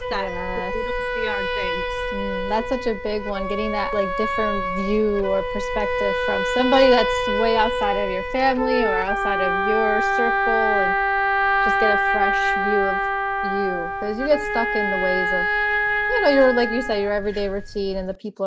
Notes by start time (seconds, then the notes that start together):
0.00 B4
3.33 C#5
5.22 B4
8.56 A4
9.06 G4
14.30 G#4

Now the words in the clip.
step. Yes. We don't see our things. Mm, that's such a big one. Getting that like different view or perspective from somebody that's way outside of your family or outside of your circle and just get a fresh view of you because you get stuck in the ways of you know your like you said your everyday routine and the people